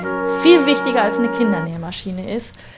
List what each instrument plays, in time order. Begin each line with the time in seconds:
0.00 tuba F#3, trombone C#4, horn A#4, trumpet A#4